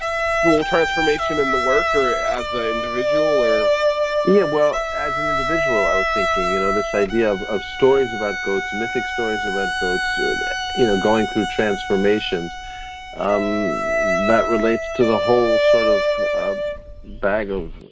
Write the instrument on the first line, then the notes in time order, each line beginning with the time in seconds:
violin
0.00 E5
0.61 G5
1.18 E5
2.37 D5
4.72 E5
7.09 F#5
13.28 E5
15.01 D5